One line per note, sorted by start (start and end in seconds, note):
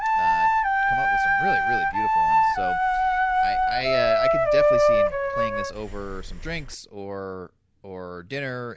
0.00 0.64 A5
0.64 1.91 G5
1.92 2.54 A5
2.54 3.82 F#5
3.82 4.45 E5
4.45 5.09 D5
5.10 5.74 C#5